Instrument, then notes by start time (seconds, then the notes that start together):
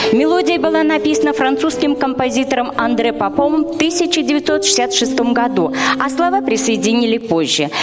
tuba
0.00 A3
0.57 G#3
1.10 A3
1.70 B3
2.21 C#4
2.78 D4
3.35 E4
3.89 F4
4.47 G4
5.00 C4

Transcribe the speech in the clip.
Мелодия была написана французским композитором Андре Попом в 1966 году, а слова присоединили позже.